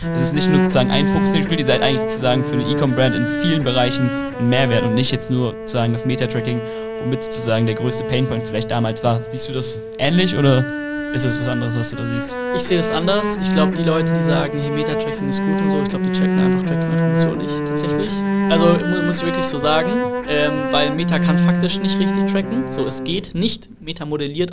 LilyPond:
\new Staff \with { instrumentName = "cello" } { \time 4/4 \tempo 4 = 83 e8 fis8 g4 a4 d4 | d'4 cis'4 b4 a4~ | a1~ | a2 d'2~ |
d'8 cis'8 b8 a8 gis8 fis8 e4 | a4 g4 fis4 e4 | d4 g4 d'8 c'8 b4 | c'4 f4 g4 c4 | }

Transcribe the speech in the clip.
es ist nicht nur sozusagen ein Fokus, den ihr spielt, ihr seid eigentlich sozusagen für eine E-Com-Brand in vielen Bereichen ein Mehrwert und nicht jetzt nur sozusagen das Meta-Tracking, womit sozusagen der größte Painpoint vielleicht damals war. Siehst du das ähnlich oder ist es was anderes, was du da siehst? Ich sehe das anders. Ich glaube, die Leute, die sagen, hey, Meta-Tracking ist gut und so, ich glaube, die checken einfach Tracking-Attribution nicht, tatsächlich. Also mu muss ich wirklich so sagen, ähm, weil Meta kann faktisch nicht richtig tracken. So, es geht nicht. Meta modelliert